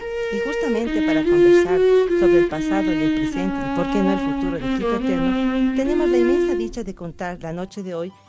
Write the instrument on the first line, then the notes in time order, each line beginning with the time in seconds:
viola
0.00 A#4
0.86 D#4
1.25 F4
1.66 F#4
2.08 F4
2.51 D#4
3.31 C#4
4.60 C4
4.81 A#3
5.00 C4
5.85 F4